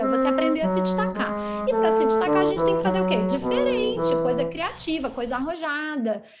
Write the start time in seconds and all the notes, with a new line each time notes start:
0.00 C4
0.61 F#3
1.13 G#3
1.70 A3
2.24 D3
2.55 E3
2.83 F#3
3.40 B2
3.95 E3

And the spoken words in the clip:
é você aprender a se destacar. E para se destacar, a gente tem que fazer o quê? Diferente, coisa criativa, coisa arrojada,